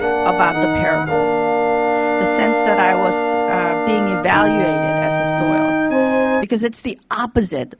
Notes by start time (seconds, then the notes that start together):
0.00 A#3 D4 A#4 F#5
0.52 D#3 D#4
1.06 A#3 D4 F5
4.30 D#3 D#4 G5
5.37 D#4
5.89 C4 C5 G#5